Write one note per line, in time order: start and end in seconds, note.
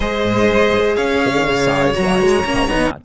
0.00 0.96 G#3
0.00 1.93 G#4
0.00 0.96 C5
0.00 0.96 D#5
0.96 1.46 C#4
0.96 2.91 C#5
0.96 1.93 F5
1.47 1.96 C#3
1.93 2.20 F#3
1.93 2.42 F#4
1.93 2.91 A#5
2.20 2.44 G#3
2.44 2.67 A#3
2.44 2.69 C#4
2.67 2.91 B3
2.67 2.91 D#4